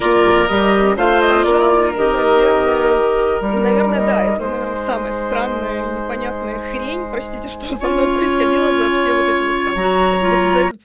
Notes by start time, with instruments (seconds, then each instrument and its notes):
0.00 bassoon A#3, clarinet F4, oboe A#4, flute D5
0.47 bassoon G3, clarinet G4, flute D#5
0.96 bassoon A3, clarinet F4, oboe C5, flute F5
1.20 flute D#5
1.43 bassoon A#3, oboe A#4, flute D5
1.96 bassoon D#3, clarinet G4, flute D#5
3.40 bassoon G3, clarinet D#4, flute A#4
3.92 flute D#5
4.39 bassoon G#3, oboe C5, flute G#5
7.79 bassoon C#4, clarinet F4, oboe C#5
9.75 bassoon F#3, clarinet F#4, flute A#5
10.21 clarinet F4